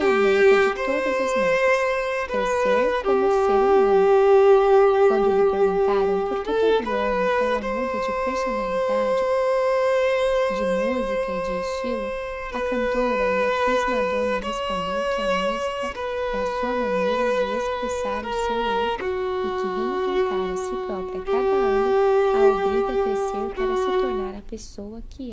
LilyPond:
\new Staff \with { instrumentName = "violin" } { \time 4/4 \tempo 4 = 79 g'4 c''2 b'4 | g'1~ | g'8 a'8 b'4 c''2~ | c''1~ |
c''8 b'2~ b'8 cis''4~ | cis''4 b'2. | ais'4 fis'2. | g'2. fis'4 | }